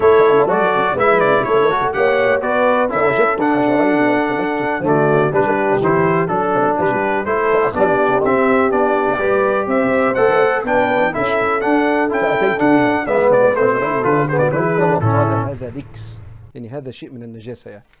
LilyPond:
<<
  \new Staff \with { instrumentName = "trumpet" } { \time 4/4 \tempo 4 = 124 cis''4 d''4 e''8 d''8 cis''4 | fis''4 d''4 e''4 fis''4~ | fis''2 d''4 b'4 | c''4 a'4 b'4 c''4 |
d''4 e''4 d''2 | e''4 fis''4 g''4 e''4 | fis''4 g''4 fis''4 e''8 d''8 | c''4 b'8 c''16 d''16 b'4 a'4 | }
  \new Staff \with { instrumentName = "horn" } { \time 4/4 a'2 b'4 a'4 | cis''4 b'4 a'2~ | a'2 fis'4 g'4~ | g'4 a'4 g'4 a'4 |
g'2. b'4 | c''2 b'4 a'4~ | a'2. b'4~ | b'8 a'4 gis'16 fis'16 gis'4 e'4 | }
  \new Staff \with { instrumentName = "trombone" } { \time 4/4 e'4 fis'4 e'4. fis'8 | g'4 fis'4 e'4 d'4~ | d'2 a4 d'4 | e'4 d'2 e'4 |
d'4 c'4 d'4 g'4~ | g'4 a'4 d'4 e'4 | d'4 e'4 d'4 b4 | c'8 e'8 f'8 b8 e'8 d'8 cis'4 | }
  \new Staff \with { instrumentName = "tuba" } { \time 4/4 a4 fis4 gis4 a4 | ais4 b4 cis'4 d'4~ | d'2 d4 g4 | e4 fis4 g4 a4 |
b4 c'4 b4 g4 | c'4 a4 b4 cis'4 | d'4 cis'4 d'4 gis4 | a4 d4 e4 a,4 | }
>>